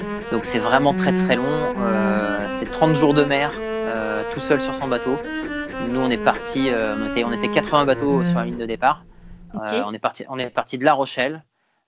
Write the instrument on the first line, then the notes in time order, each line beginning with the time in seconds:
cello
0.00 G#3
0.21 A#3
0.44 B3
0.88 F#3
1.31 B3
1.75 G3
2.20 D4
2.43 C4
2.68 B3
3.10 C4
3.30 A#3
3.54 A3
3.95 A#3
4.36 C4
4.82 A#3
5.24 D#4
5.46 D4
5.72 C4
5.90 A#3
6.13 G#3
6.37 A#3
6.57 C4
6.81 C#4
7.23 G#3
7.69 A#3
7.87 A#2
8.08 F3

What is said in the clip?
Donc c'est vraiment très très long. Euh, c'est 30 jours de mer, euh, tout seul sur son bateau. Nous, on est parti, euh, on, était, on était 80 bateaux sur la ligne de départ. on, est parti, on est parti de La Rochelle.